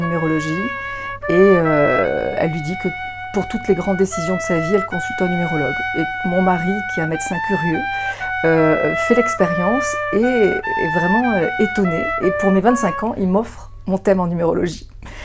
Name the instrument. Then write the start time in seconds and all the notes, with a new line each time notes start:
trumpet
0.00 C#5
1.21 D5
1.64 E5
2.04 F#5
4.10 E5
4.90 F#5
7.13 G5
7.33 A5
7.73 G5
8.19 F#5
8.56 E5
9.38 D5
10.21 F#5
10.62 A5
11.23 G5
11.42 F#5
11.83 E5
12.21 D5
12.66 C#5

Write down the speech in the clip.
numérologie et euh, elle lui dit que pour toutes les grandes décisions de sa vie, elle consulte un numérologue. Et mon mari, qui est un médecin curieux, euh, fait l'expérience et est vraiment euh, étonné. Et pour mes 25 ans, il m'offre mon thème en numérologie.